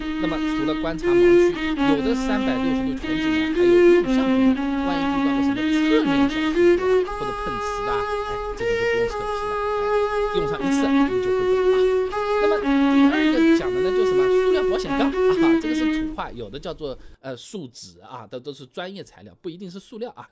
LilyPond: \new Staff \with { instrumentName = "viola" } { \time 4/4 \tempo 4 = 119 dis'2 f'4 dis'8 cis'8 | c'2 dis'4 f'4 | c'4 cis'2 dis'4 | cis'8 dis'8 f'8 fis'8 gis'2~ |
gis'4 ais'4 gis'2~ | gis'4 cis'4 fis'2 | gis'4 cis'4 dis'8 e'8 fis'4~ | fis'4. cis'8 fis'8 e'8 dis'4 | }